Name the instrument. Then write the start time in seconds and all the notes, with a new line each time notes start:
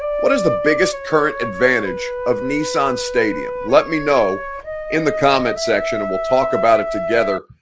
flute
0.00 D5
0.91 C#5
1.84 B4
3.68 C#5
4.63 D#5
5.55 E5